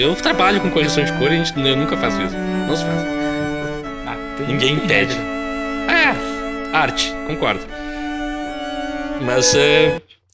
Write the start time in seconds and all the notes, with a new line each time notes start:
0.00 B3 D4 B4 F#5
0.76 E3 G5
1.54 A3 C#4 A4 E5
1.94 G3
2.30 F#3 D4 F#5
2.66 E3
3.08 D3
3.83 A3 C#4 E5
7.67 D4 F#5
8.49 C#4
9.21 B3 B4 G#5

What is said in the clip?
Eu trabalho com correção de cor e a gente, eu nunca faço isso. Não se faz. Ah, tem, Ninguém impede. regra. É, arte, concordo. Mas é,